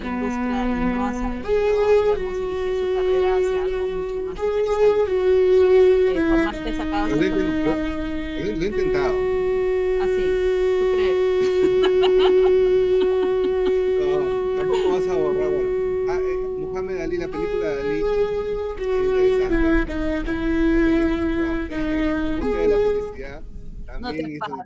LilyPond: \new Staff \with { instrumentName = "viola" } { \time 4/4 \tempo 4 = 83 b2 gis'4 fis'4~ | fis'2 gis'4 fis'4~ | fis'8 e'8 dis'2. | fis'1~ |
fis'1~ | fis'1 | gis'2 fis'4 e'8 dis'8 | e'2 dis'4 gis'4 | }